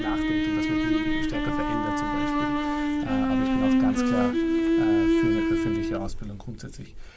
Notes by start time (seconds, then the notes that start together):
0.00 D#4
1.33 D4
3.06 C4
3.94 B3
4.33 E4